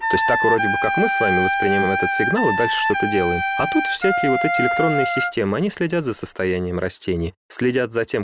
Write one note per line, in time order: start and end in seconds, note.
0.00 0.58 A5
0.58 2.36 G5
2.36 2.93 A5
2.93 3.97 G5
4.01 5.35 F5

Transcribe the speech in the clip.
То есть так вроде бы как мы с вами воспринимаем этот сигнал и дальше что-то делаем. А тут всякие вот эти электронные системы, они следят за состоянием растений, следят за тем,